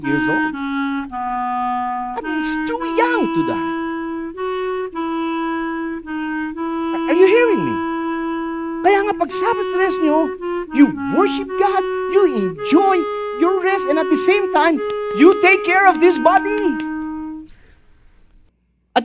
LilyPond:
\new Staff \with { instrumentName = "clarinet" } { \time 4/4 \tempo 4 = 110 dis'4 cis'4 b2 | dis'4 e'2. | fis'4 e'2 dis'4 | e'1~ |
e'4 fis'2 f'8 dis'8 | cis'4 fis'2 gis'4~ | gis'4 fis'2 gis'4~ | gis'4 dis'2. | }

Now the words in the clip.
years old. I mean, it's too young to die. Are you hearing me? Kaya nga pag Sabbath rest nyo, you worship God, you enjoy your rest, and at the same time, you take care of this body. At